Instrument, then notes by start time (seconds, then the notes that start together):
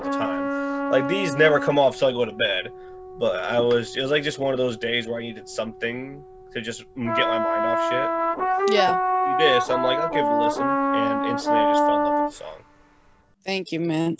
trombone
0.00 C#4
1.76 F#4
7.05 E4
8.39 F#4
8.58 G4
8.77 F#4
9.69 E4
10.11 D4
10.57 C#4
11.43 D4